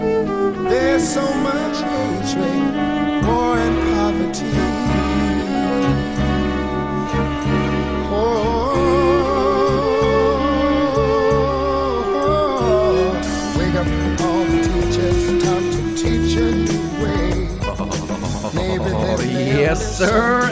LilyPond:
\new Staff \with { instrumentName = "viola" } { \time 4/4 \tempo 4 = 110 a'8 g'8 fis'8 e'8 d'2 | cis'4 d'4 e'2 | d'2 cis'4 d'4~ | d'1 |
f'4 g'4 a'4 d'4 | a'4 g'2 fis'4 | d'2 e'4 f'4~ | f'4 e'2 d'4 | }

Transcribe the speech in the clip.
There's so much hatred, war, and poverty. Yes, sir.